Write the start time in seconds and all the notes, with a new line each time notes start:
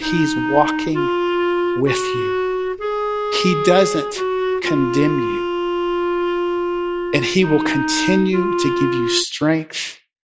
0.00 D#4
0.92 F4
1.83 F#4
2.78 G#4
4.15 F#4
4.62 F4
7.38 D#4
8.30 F4